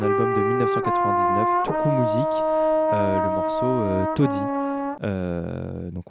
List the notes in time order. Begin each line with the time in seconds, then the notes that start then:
0.00 G4
0.83 F4
1.69 D#4
4.18 C#4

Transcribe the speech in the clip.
album de 1999 Tuku Music euh, le morceau Toddy. Donc